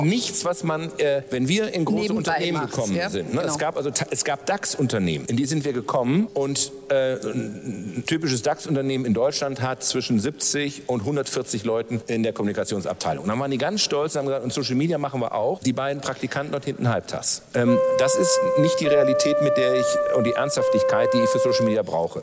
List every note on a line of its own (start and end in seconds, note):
0.00 17.64 G4
17.64 18.82 C5
18.84 20.57 D5
20.57 21.74 C5